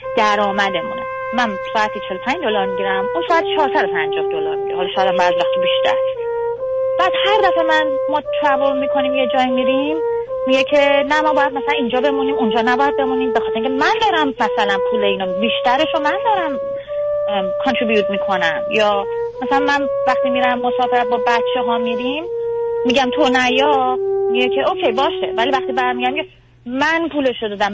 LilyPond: \new Staff \with { instrumentName = "horn" } { \time 4/4 \tempo 4 = 73 c''2. b'4 | g'2 c''4. ais'8 | c''2 d''4. c''8 | ais'8 c''8 d''8 c''8 ais'8 a'4.~ |
a'4. b'4 cis''4.~ | cis''8 d''2~ d''8 ais'8 b'8 | cis''4 b'2 ais'4 | b'8 a'8 g'4 fis'2 | }